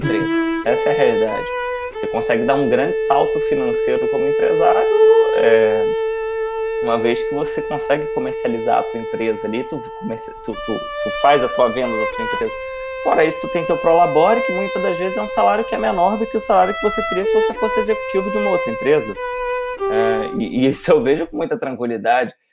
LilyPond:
\new Staff \with { instrumentName = "violin" } { \time 4/4 \tempo 4 = 94 e'4 a'4 b'4 a'4~ | a'1~ | a'1~ | a'1~ |
a'8 d''2 c''8 b'8 c''8~ | c''1~ | c''2 e''4 a'8 b'8 | c''2 b'4 g'4 | }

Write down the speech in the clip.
empresa. Essa é a realidade. Você consegue dar um grande salto financeiro como empresário, é, uma vez que você consegue comercializar a tua empresa ali, tu, tu, tu, tu, faz a tua venda da tua empresa. Fora isso, tu tem teu prolabore, que muitas das vezes é um salário que é menor do que o salário que você teria se você fosse executivo de uma outra empresa. É, e, e isso eu vejo com muita tranquilidade